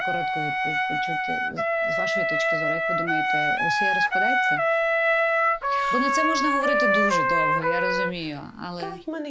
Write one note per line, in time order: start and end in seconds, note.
0.00 1.53 F#5
1.56 3.07 E5
3.07 3.57 F#5
3.57 4.08 G#5
4.11 4.58 F#5
4.58 5.59 E5
5.62 6.62 C#5
6.62 7.10 D5
7.10 7.60 C5
7.62 8.13 B4